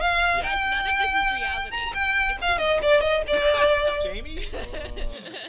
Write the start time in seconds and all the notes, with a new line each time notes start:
0.00 F5
0.43 G5
1.71 A#5
1.94 G5
2.41 F5
2.58 D#5
2.82 D5
3.00 D#5
3.27 D5